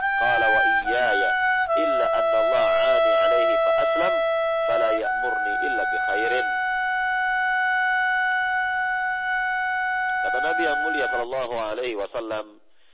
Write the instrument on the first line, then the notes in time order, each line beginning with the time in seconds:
clarinet
0.00 G5
0.84 F#5
1.67 E5
5.02 F#5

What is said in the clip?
qala wa iyyaya illa anna Allah 'ani 'alaihi fa aslam fala ya'murni illa bi khairin. Kata Nabi yang mulia sallallahu alaihi wasallam,